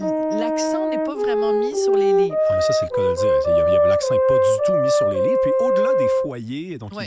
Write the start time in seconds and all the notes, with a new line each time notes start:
0.00 D#4
1.14 G#4
1.72 G4
2.30 D#5
2.90 B4
3.16 C5
3.44 D5
4.01 C5
4.58 D5
5.14 C5